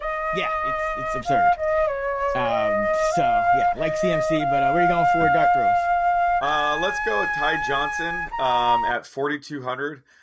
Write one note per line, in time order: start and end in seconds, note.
0.00 1.23 D#5
1.24 1.55 F5
1.56 1.87 D#5
1.87 2.49 C#5
2.49 3.11 D#5
3.11 3.74 F5
3.76 4.38 D#5
4.38 6.40 F5
6.40 8.28 G#5
8.30 8.91 A#5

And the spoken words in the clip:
Yeah, it's it's absurd. Um, so yeah, like CMC, but uh, where are you going for dart throws? Uh, let's go with Ty Johnson um, at 4,200.